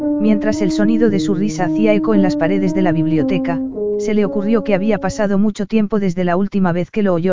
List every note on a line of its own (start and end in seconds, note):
0.00 0.52 D4
0.52 1.05 D#4
1.09 1.57 D#3
1.57 2.10 D#4
2.12 2.65 D4
2.65 3.18 D#4
3.18 3.71 C4
3.74 4.24 G#3
4.24 5.27 C#4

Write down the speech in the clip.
mientras el sonido de su risa hacía eco en las paredes de la biblioteca, se le ocurrió que había pasado mucho tiempo desde la última vez que lo oyó